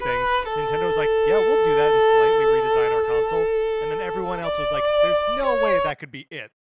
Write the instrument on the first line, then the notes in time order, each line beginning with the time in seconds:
violin
0.00 B4
0.45 A4
4.43 D5
5.43 C#5